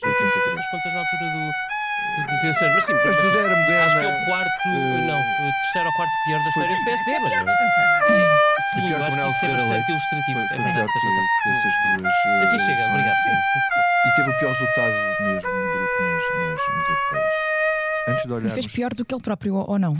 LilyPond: \new Staff \with { instrumentName = "trumpet" } { \time 4/4 \tempo 4 = 105 b'4 fis''2 gis''4 | fis''8 e''8 d''4 e''4 fis''4 | g''2 a''2~ | a''4 f''4 d''4 g''4~ |
g''2~ g''8 gis''8 ais''4 | gis''4 f''4 g''2 | f''4 dis''2 b'4~ | b'4 cis''4 dis''2 | }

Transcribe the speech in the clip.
Sim, 83. essas contas na altura do eleições, mas sim, mas, mas do era moderna, acho que é o quarto, uh, não, o terceiro ou quarto pior da história do PSD. É pior que Santana. É, sim, pior eu acho que isso é bastante Leite. ilustrativo. Foi, foi é pior que, que, essas duas. Assim chega, obrigado. Sim. E teve o pior resultado mesmo, bruto, nas, nas, nas europeias. Antes de olharmos... E fez pior do que ele próprio, ou não?